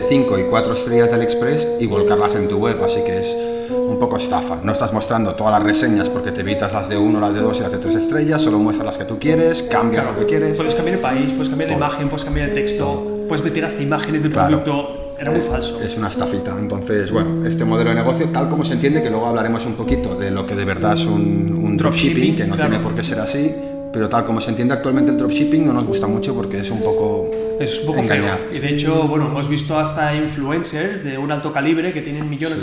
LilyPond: \new Staff \with { instrumentName = "tuba" } { \time 4/4 \tempo 4 = 65 b4 ais4 gis4 ais4 | b4 cis'4 dis'8 b8 cis'8 dis'8 | b8 e'8 dis'8 cis'8 b8 ais8 gis8 ais8 | c'8 cis'4 gis2 cis'8~ |
cis'8 ais4 b4 e4.~ | e8 ais4 b4 e4.~ | e4 cis'2 d'4 | g4 a2 d4 | }